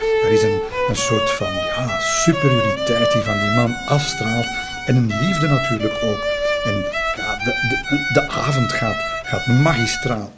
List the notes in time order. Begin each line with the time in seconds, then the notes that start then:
0.00 A4
0.70 B4
0.96 C#5
1.39 D#5
1.87 E5
2.32 C#5
2.77 D5
3.25 E5
3.66 F#5
5.09 E5
5.79 D5
6.92 E5
7.16 F#5
7.39 G5
7.83 F#5
8.31 E5
9.23 F#5